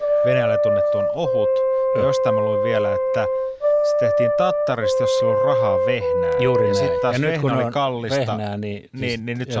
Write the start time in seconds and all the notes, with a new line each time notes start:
0.00 D5
1.23 C5
3.61 D5
4.79 C5
5.99 B4